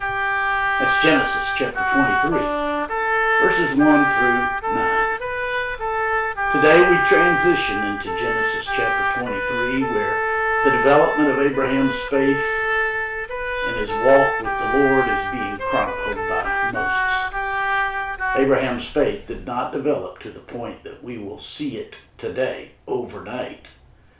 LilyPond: \new Staff \with { instrumentName = "oboe" } { \time 4/4 \tempo 4 = 104 g'2. fis'4 | d'4 a'4. g'4. | a'4 b'4 a'4 g'4~ | g'2 a'4 g'4 |
b'4 a'2. | b'4 a'2 b'4 | a'4 g'2 c''8 b'8 | a'8 g'8 fis'4 g'4. fis'8 | }